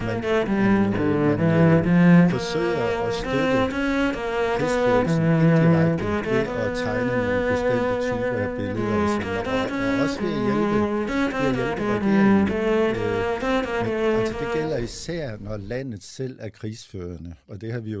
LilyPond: \new Staff \with { instrumentName = "cello" } { \time 4/4 \tempo 4 = 130 ais8 a8 g4 d4 e4 | f4 ais2 c'4 | cis'4 ais4 b4 e4~ | e4 gis8 a8 b2~ |
b2. gis4 | ais8 c'8 cis'4 gis2 | cis'8 c'8 ais8 gis8 g4 a4 | ais4 c'8 ais8 a4 ais4 | }